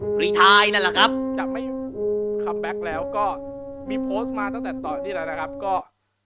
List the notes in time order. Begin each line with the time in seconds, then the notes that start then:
0.00 G#3
0.94 C4
1.94 G#3
2.91 C#4
3.85 C4
4.86 C#4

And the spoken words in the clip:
retire นั่นแหละครับ จะไม่ comeback แล้วก็ มีโพสต์มาตั้งแต่ต่อนนี่แล้วนะครับ ก็